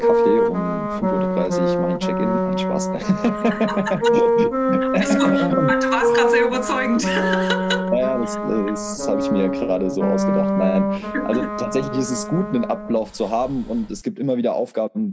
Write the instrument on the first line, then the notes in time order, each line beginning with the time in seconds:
bassoon
0.00 A#3
0.52 G#3
1.00 F#3
1.48 F3
2.00 F#3
3.00 G#3
4.00 A#3
4.50 C4
5.00 C#4
5.49 C4
6.00 A#3
6.50 G#3
7.01 F#3
8.00 G#3
8.96 C#3
9.99 G3
11.01 G#3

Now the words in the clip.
Kaffee, um 5.30 Uhr mache ich einen Check-in. Ein Spaß. also, du warst gerade sehr überzeugend. Naja, das, das habe ich mir gerade so ausgedacht. Nein, also tatsächlich ist es gut, einen Ablauf zu haben und es gibt immer wieder Aufgaben,